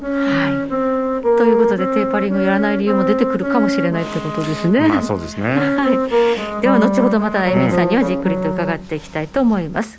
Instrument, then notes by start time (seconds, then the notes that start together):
bassoon
0.00 C#4
0.69 C4
1.22 A#3
1.76 C4
2.29 C#4
2.85 C4
3.40 C#4
3.90 G#3
5.54 C#4
5.82 C4
6.10 A#3
6.36 G#3
6.62 G3
7.17 G#3
7.44 F#3
7.69 F3
7.99 C#3
8.23 F#3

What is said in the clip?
はいということで、テーパリングやらない理由も出てくるかもしれないということですね。まあそうですね。はい。では、後ほどまたエミンさんにはじっくりと伺っていきたいと思います。